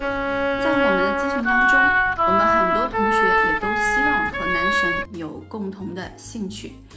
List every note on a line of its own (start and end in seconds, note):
0.00 1.43 C#4
1.43 2.16 F#4
2.16 2.88 E4
2.92 3.60 A4
3.60 4.32 G#4
4.32 5.05 C#5